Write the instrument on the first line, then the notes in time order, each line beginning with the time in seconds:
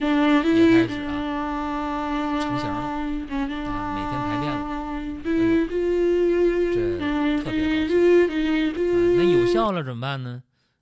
viola
0.00 D4
0.43 E4
0.87 D4
3.29 C#4
3.48 D4
5.24 E4
5.70 F4
6.99 D4
7.46 D#4
7.89 F4
8.29 D#4
8.76 F4